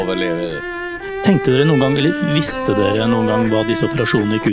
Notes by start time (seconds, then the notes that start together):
0.00 E4
0.50 F4
1.00 G4
1.49 A4
1.98 D4
2.50 C4
2.97 B3
3.48 E4
3.96 F4
4.21 E4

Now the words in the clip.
overleve Tenkte dere noen gang, eller Visste dere noen gang hva disse operasjonene gikk